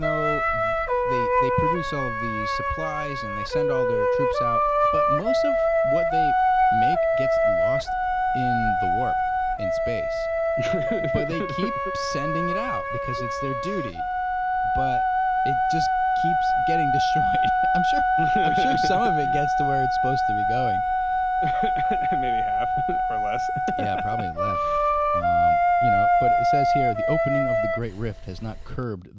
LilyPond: \new Staff \with { instrumentName = "flute" } { \time 4/4 \tempo 4 = 69 e''4 b'4 cis''2 | b'4 d''4 e''4 fis''4 | e''4 fis''2 e''4~ | e''4 cis''2. |
fis''1~ | fis''1~ | fis''1 | d''4 f''2 e''4 | }